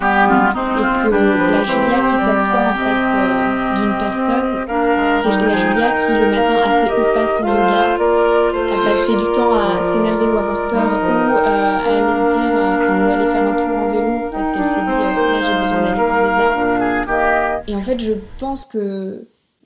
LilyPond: <<
  \new Staff \with { instrumentName = "flute" } { \time 4/4 \tempo 4 = 109 g'4 c''4 b'4 c''4 | d''4 dis''2.~ | dis''8 f''4 g''2 f''8~ | f''8 dis''4 f''4 d''4 c''8~ |
c''8 d''2. dis''8~ | dis''8 g''4 f''2~ f''8~ | f''2 g''2 | f''2. dis''4 | }
  \new Staff \with { instrumentName = "oboe" } { \time 4/4 g'8 f'8 dis'8 f'8 g'2~ | g'1~ | g'8 ais'4. gis'8 ais'4.~ | ais'4. c''4 ais'4 c''8~ |
c''8 ais'2.~ ais'8~ | ais'1~ | ais'2. c''4~ | c''4 ais'4. gis'8 g'4 | }
  \new Staff \with { instrumentName = "clarinet" } { \time 4/4 b4 c'4 d'4 c'4~ | c'8 b8 c'2.~ | c'8 d'4 dis'2~ dis'8 | d'8 g'4 f'2~ f'8~ |
f'2.~ f'8 dis'8~ | dis'4. d'2~ d'8~ | d'2 dis'2~ | dis'2 d'4 ais4 | }
  \new Staff \with { instrumentName = "bassoon" } { \time 4/4 g4 gis4 g8 f8 e8 c8 | g4 c2~ c8 c'8~ | c'8 ais8 gis8 g8 f8 dis4 ais8~ | ais8 dis4 a4 ais4 a8~ |
a8 ais4 f4 gis4 g8 | f8 dis4 ais2~ ais8~ | ais2 dis'8 d'8 c'8 ais8 | gis8 f8 ais4 ais,4 dis4 | }
>>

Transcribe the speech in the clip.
Mm. Et que la Julia qui s'assoit en face d'une personne, c'est la Julia qui le matin a fait ou pas son yoga, a passé du temps à s'énerver ou avoir peur ou euh, à aller se dire, euh, enfin, ou aller faire un tour en vélo parce qu'elle s'est dit, euh, là j'ai besoin d'aller voir des arbres. Et en fait, je pense que